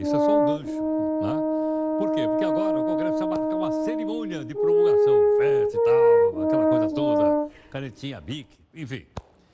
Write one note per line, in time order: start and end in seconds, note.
0.00 0.60 D4
0.64 4.54 D#4
4.54 5.73 G#4
5.73 6.32 A#4
6.32 6.91 D#4
6.91 7.51 D4